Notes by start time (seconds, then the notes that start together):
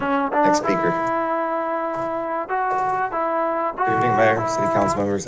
0.00 C#4
0.33 D4
0.63 E4
2.49 F#4
3.11 E4
3.77 F#4
4.37 E4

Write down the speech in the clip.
Next speaker. Good evening, Mayor, City Council members.